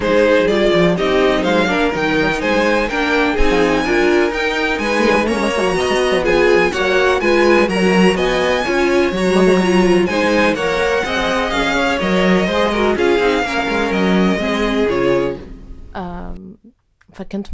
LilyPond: <<
  \new Staff \with { instrumentName = "violin" } { \time 4/4 \tempo 4 = 125 c''4 d''4 dis''4 f''4 | g''4 gis''4 g''4 gis''4~ | gis''4 g''4 gis''4 ais''4~ | ais''4 gis''4 fis''4 gis''4 |
ais''4 gis''2 ais''4~ | ais''4 gis''4 fis''2 | f''4 dis''2 f''4~ | f''4 dis''2 cis''4 | }
  \new Staff \with { instrumentName = "violin" } { \time 4/4 gis'2 g'4 c''8 ais'8~ | ais'4 c''4 ais'4 gis'4 | ais'2 b'4 cis''4 | dis''4 gis'4 cis''4 b'4 |
ais'4 dis''4 cis''2~ | cis''4 c''4 cis''4 dis''4~ | dis''8 cis''4. c''8 ais'8 gis'4 | ais'2 gis'2 | }
  \new Staff \with { instrumentName = "viola" } { \time 4/4 dis'4 f'4 dis'4. d'8 | dis'2 d'4 dis'4 | f'4 dis'2 cis'8 fis'8~ | fis'4 f'4 fis'4 f'4 |
fis'2 f'4 fis'4 | f'4 dis'4 ais'4 gis'4~ | gis'4 ais'4 gis'8 fis'8 f'8 dis'8 | cis'2 c'4 f'4 | }
  \new Staff \with { instrumentName = "cello" } { \time 4/4 gis4 g8 f8 c'4 gis8 ais8 | dis4 gis4 ais4 c'4 | d'4 dis'4 gis4 ais4 | b2 ais4 gis4 |
fis4 b4 cis'4 fis4~ | fis4 gis4 ais4 c'4 | cis'4 fis4 gis4 cis'8 c'8 | ais8 gis8 fis4 gis4 cis4 | }
>>